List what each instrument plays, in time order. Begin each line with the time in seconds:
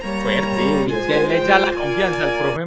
0.00 cello G3, viola A#3, violin C#5 A#5
0.87 cello G#3, viola F4, violin C5 G#5
1.29 violin G5
1.72 cello A#3, violin D5 G#5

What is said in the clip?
fuerte. Sí, Y es que, denle ya la confianza al profe